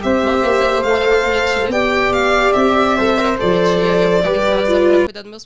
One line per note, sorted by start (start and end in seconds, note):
0.00 0.43 C4
0.00 0.85 G4
0.00 1.72 C5
0.00 0.82 E5
0.43 0.83 A#3
0.82 1.68 A3
0.82 1.67 F5
0.89 1.71 A4
1.68 2.52 B3
1.68 2.98 G4
1.68 2.96 D5
1.68 2.12 G5
2.12 2.52 F5
2.52 3.39 C4
2.52 3.36 E5
2.96 3.18 A4
2.96 4.23 C5
3.18 3.37 A#4
3.37 4.24 F3
3.37 4.22 A4
3.37 5.07 D5
4.24 5.07 G3
4.24 4.66 G4
4.24 5.07 B4
4.67 5.07 F4